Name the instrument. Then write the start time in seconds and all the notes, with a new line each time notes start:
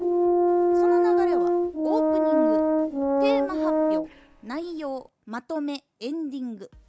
horn
0.00 F4
1.74 D#4
2.90 C#4
3.48 D#4